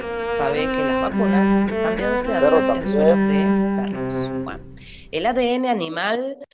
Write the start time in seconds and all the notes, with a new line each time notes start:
0.00 A#3
0.55 C4
1.12 G3
1.69 A3
1.99 B3
2.25 C4
2.83 G3
3.92 C3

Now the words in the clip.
sabe que las vacunas también se de hacen en sueros de perros. Bueno, el ADN animal,